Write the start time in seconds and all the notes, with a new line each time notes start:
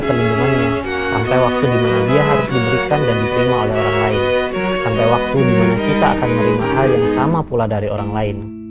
0.00 C#4 G#4 E5
0.83 A#3 F#4 F#5
1.24 B3 D#5
1.66 F#4 B4
1.85 A#3
2.06 G#3 G#4 E5
2.46 A#3 F#4 C#5 F#5
2.87 B3 B4 D#5
3.72 A#3 C#5 E5
4.10 B3 B4 D#5
4.52 F#3 A#4 C#5
4.75 A#3 C#5
4.94 B3 D#5
5.19 B4
5.36 F#3 A#4 C#5
5.56 F4
5.75 G3 D#4 D#5
6.19 G#3 B4
6.38 G#4
6.58 D#3 C#4 G4 A#4
6.76 B3 G#4
6.99 G#2 D#4